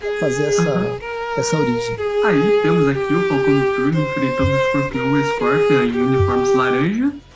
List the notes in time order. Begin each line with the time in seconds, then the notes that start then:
0.00 G#4
1.00 A#4
1.97 G#4
2.94 G4
3.93 C5
4.93 A#4
5.40 G#4
5.92 G4